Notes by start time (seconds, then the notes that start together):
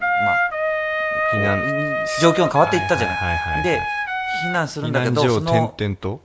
0.00 F5
0.51 D#5
2.54 G#5
4.07 F#5